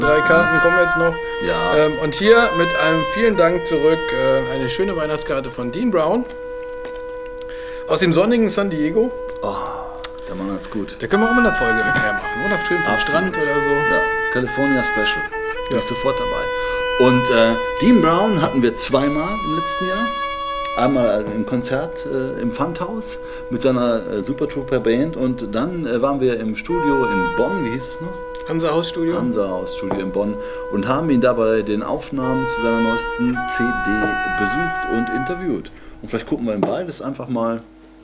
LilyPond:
\new Staff \with { instrumentName = "oboe" } { \time 4/4 \tempo 4 = 54 f'4 ais'4 c''4 ais'4~ | ais'4 b'2.~ | b'2 fis'4 gis'4 | a'4 gis'8. a'16 b'2~ |
b'4 cis''2 b'4~ | b'1 | ais'4 b'2.~ | b'4 ais'4 fis'2 | }